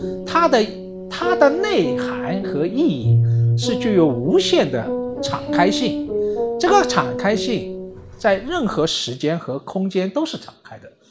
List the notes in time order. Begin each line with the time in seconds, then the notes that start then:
0.00 F#3
1.22 A#3
1.82 B3
2.40 F#3
3.03 A#2
3.62 B3
4.24 F#3
4.85 B3
5.16 C#4
5.46 D4
6.08 G#3
6.35 A#3
6.67 B3
7.31 F#3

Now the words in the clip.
它的它的内涵和意义是具有无限的敞开性，这个敞开性在任何时间和空间都是敞开的，